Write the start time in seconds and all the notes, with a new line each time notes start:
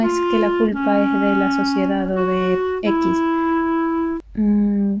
0.00 F4
0.70 C#4
2.13 F#4
2.82 E4